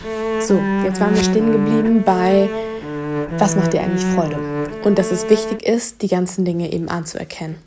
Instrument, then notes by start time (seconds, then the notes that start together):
cello
0.03 A3
0.48 G3
0.91 F#3
1.38 D3
1.87 A3
2.82 D3
3.29 E3
3.75 F#3
4.22 D3
4.69 A3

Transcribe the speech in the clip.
So, jetzt waren wir stehen geblieben bei, was macht dir eigentlich Freude? Und dass es wichtig ist, die ganzen Dinge eben anzuerkennen.